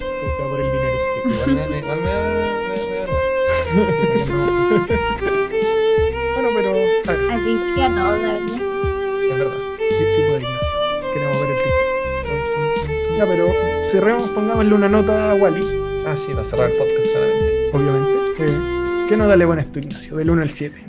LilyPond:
\new Staff \with { instrumentName = "violin" } { \time 4/4 \tempo 4 = 98 c''2. ais'4~ | ais'4 c''4 ais'4 f'4 | ais'8 g'8 a'4 ais'4 a'8 g'8 | f'2 g'2 |
a'4 d''4 c''2 | ais'4 a'2 g'4~ | g'2. a'4~ | a'4 g'4 f'2 | }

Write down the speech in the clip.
Todo sea por el dinero. Igual me, igual me, da, me, me da vergüenza. Sí, para que andamos Bueno, pero. A ver. Al principio a todos, la verdad. Es verdad. Sí, sí puede, Ignacio. Queremos ver el TikTok. ya, pero cerremos, pongámosle una nota a Wally. Ah, sí, va a cerrar el podcast, claramente. Obviamente. Eh, ¿Qué nota le pones tú, Ignacio? Del 1 al 7.